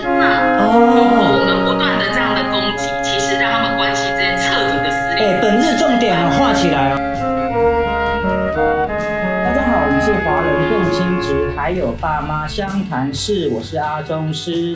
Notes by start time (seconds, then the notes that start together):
0.00 C#4 F4 G#4 F5
0.36 C4 D#4
0.69 A#3 C#4 A#4
1.04 G#3
1.36 F#3 D#5
2.06 G#3 C4 G#4
2.72 C#3 C#4 F5
6.17 C#4
7.18 C4
7.49 A#3 A#4
7.84 G#3
8.22 F#3 D#5
8.53 D#3 F#4 F5
8.72 F#5
8.86 G#3 G#4 D#5
9.21 F#3
9.52 G#3 C4
10.23 C#3 F4 C#5